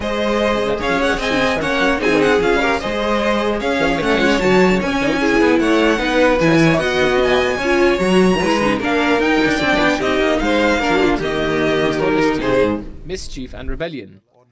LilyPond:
<<
  \new Staff \with { instrumentName = "violin" } { \time 4/4 \tempo 4 = 150 dis''2 f''8 fis''8 gis''4 | fis''4 gis''8 fis''8 f''4 dis''4~ | dis''4 f''4 fis''4 a''4 | gis''2 fis''2 |
gis''4 fis''4 gis''2 | ais''2 f''4 g''4~ | g''4 dis''4 f''2 | dis''2 ais'4 c''4 | }
  \new Staff \with { instrumentName = "violin" } { \time 4/4 c''2 cis''4 dis''4 | cis''4 gis'4. ais'8 c''4~ | c''4 cis''2.~ | cis''4 gis'4 cis''4 b'4~ |
b'8 cis''8 dis''2 cis''4~ | cis''4 b'4 ais'2 | d''4 g'4 c''4 ais'8 f'8 | g'2. gis'4 | }
  \new Staff \with { instrumentName = "viola" } { \time 4/4 gis'1 | cis'4 dis'4 f'8 g'8 gis'4~ | gis'2 cis'4 fis'4 | cis'8 dis'8 e'2 dis'4 |
e'4 fis'2 f'4 | fis'4 e'8 dis'8 d'4 dis'4 | d'4 dis'2 d'4 | ais2 dis'2 | }
  \new Staff \with { instrumentName = "cello" } { \time 4/4 gis2 cis'4 c'4 | ais4 c'4 cis'4 gis4~ | gis4 cis'4 a8 gis8 fis4 | cis'4. b8 a4 b4 |
e4 b2 cis'4 | fis4 gis4 ais4 dis'8 d'8 | c'8 b8 c'8 ais8 gis4 ais4 | dis2. c8 gis,8 | }
>>